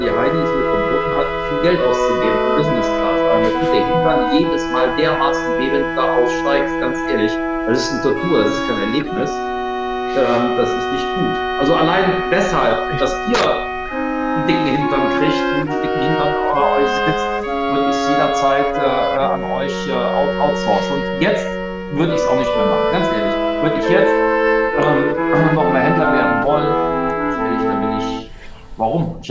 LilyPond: <<
  \new Staff \with { instrumentName = "flute" } { \time 4/4 \tempo 4 = 68 e''2 dis''4 e''4 | fis''4 gis''2.~ | gis''2~ gis''16 fis''4.~ fis''16~ | fis''2.~ fis''8. gis''16~ |
gis''4.~ gis''16 fis''2 f''16~ | f''4.~ f''16 cis''2~ cis''16~ | cis''4 d''4 e''4 c''4 | b'4 a'4 gis'4 a'4 | }
  \new Staff \with { instrumentName = "oboe" } { \time 4/4 b'1~ | b'1~ | b'4~ b'16 cis''4 dis''4.~ dis''16~ | dis''1~ |
dis''8. cis''8 c''8 ais'4 c''4 cis''16~ | cis''4~ cis''16 b'8 ais'2~ ais'16~ | ais'4 b'2 a'4~ | a'8 gis'8 a'8 f'8 e'2 | }
  \new Staff \with { instrumentName = "clarinet" } { \time 4/4 gis'2 fis'4 e'4~ | e'8 dis'8 e'2.~ | e'2~ e'16 fis'4.~ fis'16~ | fis'2.~ fis'8. dis'16~ |
dis'8. f'4 fis'4 gis'4~ gis'16~ | gis'4.~ gis'16 fis'2~ fis'16~ | fis'2 e'2 | f'8 e'16 d'16 c'4 b8 c'16 d'16 c'4 | }
  \new Staff \with { instrumentName = "bassoon" } { \time 4/4 e2 b8 a8 gis8 e8 | b4 e2. | e'4~ e'16 cis'4 b4.~ b16~ | b2.~ b8. c'16~ |
c'8. cis'4 dis'4 gis4 cis'16~ | cis'8. cis4 fis2~ fis16~ | fis4 b8 a8 gis4 a4 | d8 e8 f8 d8 e4 a,4 | }
>>